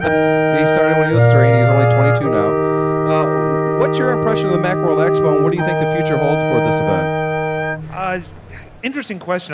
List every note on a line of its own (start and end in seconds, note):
0.00 1.12 D#3
0.00 1.68 A#4
0.00 1.12 D#5
0.00 1.11 G5
1.12 2.22 A#2
1.12 2.23 D5
1.12 2.23 F5
1.69 2.21 G#4
2.21 7.77 D#3
2.21 5.54 G4
2.21 4.45 A#4
2.21 5.57 D#5
4.47 5.58 G4
5.57 7.81 D#4
5.57 7.81 A#4
5.57 7.79 G5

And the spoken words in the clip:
he started when he was three, and he's only 22 now. Uh, what's your impression of the Macworld Expo, and what do you think the future holds for this event? Uh, interesting question.